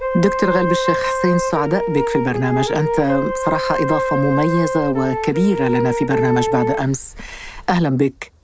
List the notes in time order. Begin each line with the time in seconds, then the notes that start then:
0.00 C5
1.53 A#4
2.30 G#4
2.66 A#4
3.08 C5
4.94 A4
5.33 A#4
6.09 A4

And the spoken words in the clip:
دكتور غالب الشيخ حسين سعداء بك في البرنامج. أنت بصراحة إضافة مميزة وكبيرة لنا في برنامج بعد أمس. أهلا بك.